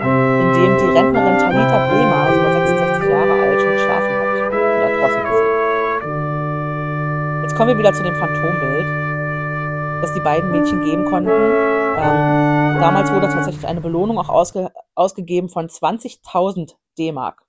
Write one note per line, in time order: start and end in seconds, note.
0.00 0.77 C3
0.00 1.14 C4
0.00 1.50 G4
0.00 1.12 E5
0.78 1.51 C4
1.13 1.51 D4
1.13 1.50 F5
1.50 1.88 C3
1.50 1.88 E4
1.50 3.00 C5
1.50 3.00 G5
1.88 2.25 D3
1.88 2.26 F4
2.26 2.64 E3
2.26 4.51 G4
2.64 3.00 F3
3.00 4.50 G3
3.00 5.27 B4
3.00 4.50 D5
4.50 5.25 G#3
4.50 6.01 E4
4.50 5.24 E5
5.24 6.03 A3
5.24 13.52 A4
5.24 5.99 C#5
6.00 10.50 D3
6.00 11.23 F#4
6.00 11.25 D5
10.50 11.22 D4
11.22 11.97 A3
11.22 11.98 C#4
11.22 12.01 E5
11.99 13.53 D3
11.99 12.74 D4
11.99 13.51 F#5
12.76 13.51 C#4